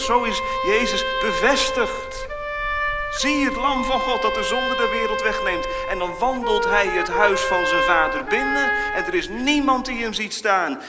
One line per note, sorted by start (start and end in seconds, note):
0.00 2.28 C5
2.28 3.19 D5
3.19 6.40 C5
6.41 6.85 A#4
6.85 7.08 G#4
7.10 7.31 A#4
7.31 8.22 C5
8.26 9.18 G#4